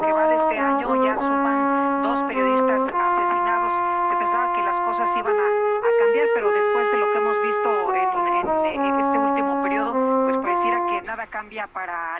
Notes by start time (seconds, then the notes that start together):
0.00 D#4
0.56 C#4
0.86 C4
1.19 C#4
2.32 C4
2.92 F4
5.24 G#4
5.81 A#4
6.41 G#4
7.86 F#4
8.15 F4
8.45 D#4
8.73 C#4
9.89 C4
10.45 F4